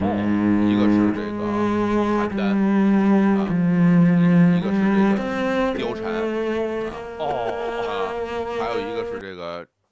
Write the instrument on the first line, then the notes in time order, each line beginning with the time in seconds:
cello
0.00 G#2
1.14 G#3
2.30 G3
3.48 F3
4.60 G3
5.17 C4
5.77 A3
6.92 A#3